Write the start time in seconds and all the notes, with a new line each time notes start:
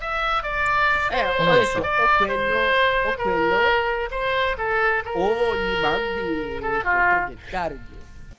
0.00 E5
0.43 D5
1.12 C5
1.82 D5
2.28 C5
3.17 A#4
4.10 C5
4.57 A4
5.05 A#4
6.61 A4
6.84 F4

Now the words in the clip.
Eh, ho detto so. o quello o quello o gli mandi contro Jet Cargill.